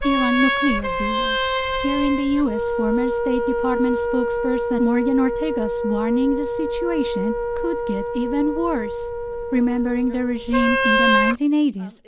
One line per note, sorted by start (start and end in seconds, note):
0.01 0.82 C#5
0.83 2.43 C5
2.43 10.52 A#4
10.52 11.33 C5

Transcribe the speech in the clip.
Iran nuclear deal. Here in the U.S., former State Department spokesperson Morgan Ortagus warning the situation could get even worse. Remembering the regime in the 1980s